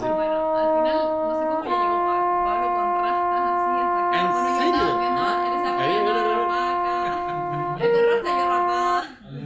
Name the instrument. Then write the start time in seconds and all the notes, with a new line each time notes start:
trombone
0.00 D#4
1.66 F4
7.79 A#4
8.21 F4